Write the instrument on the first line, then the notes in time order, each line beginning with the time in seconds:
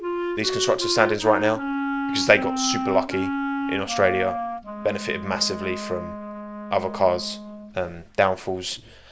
clarinet
0.00 F4
0.40 F#4
0.77 F4
1.17 D#4
1.54 C#4
2.32 C4
3.07 C#4
3.85 A#3
4.63 G#3